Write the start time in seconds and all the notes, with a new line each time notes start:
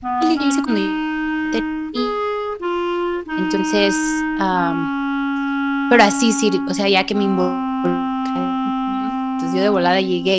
0.02 B3
0.35 C#4
0.65 D#4
1.93 G#4
2.59 F4
3.26 D#4
4.51 C#4
7.09 C4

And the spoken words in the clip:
la iglesia cuando tenía entonces, pero así sí, o sea, ya que me involucré, entonces yo de volada llegué